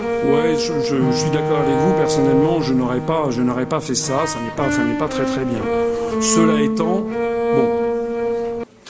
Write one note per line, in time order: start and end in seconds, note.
0.00 1.01 A#3
1.01 4.06 D#3
4.06 4.57 D#4
4.59 5.07 D4
5.07 5.58 C4
5.60 6.10 A#3
6.10 7.11 A3
7.11 8.63 A#3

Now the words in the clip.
Ouais, je, je- je suis d'accord avec vous. Personnellement, je n'aurais pas, je n'aurais pas fait ça. Ça n'est pas, ça n'est pas très très bien. Cela étant, bon,